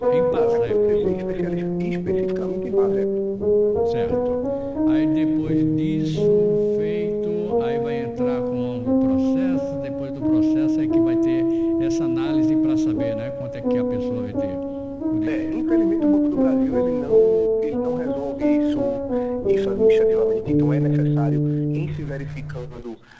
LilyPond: \new Staff \with { instrumentName = "tuba" } { \time 4/4 \tempo 4 = 88 b8 ais8 gis8 fis8 f4 fis4 | g4 gis8 ais8 b8 cis'8 dis'4 | dis4 gis2 ais4 | b4 c'4 cis'4 dis'4 |
e'2 dis'4 cis'4 | b4 cis'4 dis'4 e'8 d'8 | c'8 b8 a4 b8 cis'8 d'8 cis'8 | b8 g8 a4 d2 | }